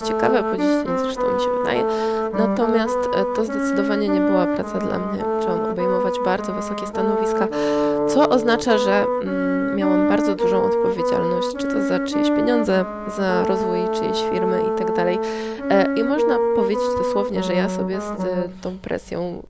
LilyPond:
\new Staff \with { instrumentName = "bassoon" } { \time 4/4 \tempo 4 = 104 a4 d'8 c'8 b4 a4 | g8 a8 b4 cis'4 d'4 | gis4 a4 b4 gis4 | a4 d2 b4 |
cis'4 d'4 ais4 b4 | cis'4 d'4 gis4 a4~ | a2. cis'4 | ais4 b4 fis4 gis8 fis8 | }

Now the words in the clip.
ciekawe, po dziś dzień zresztą mi się wydaje. Natomiast e, to zdecydowanie nie była praca dla mnie. Trzeba obejmować bardzo wysokie stanowiska, co oznacza, że mm, miałam bardzo dużą odpowiedzialność, czy to za czyjeś pieniądze, za rozwój czyjejś firmy i tak dalej. E, I można powiedzieć dosłownie, że ja sobie z tą presją